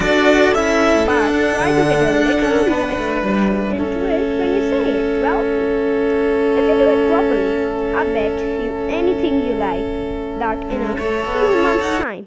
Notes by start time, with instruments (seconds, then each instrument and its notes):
0.00 cello D4 F#4, violin A4 D5
0.53 cello C#4 E4, violin E5
1.06 cello D4, violin F#5
1.59 cello D3
2.12 cello D4
2.40 cello C#4
2.67 cello B3, violin B4
2.98 cello A3
3.21 cello G3, violin E5
3.75 cello A3 C#4, violin A4
10.70 cello G#3
10.97 cello A3 A4, violin C#5
11.25 cello B3
11.52 cello C#4
11.80 cello D#4, violin F#5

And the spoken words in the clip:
said. But try to get a little more expression into it when you say it to Alfie. If you do it properly, I bet you anything you like that in a few months' time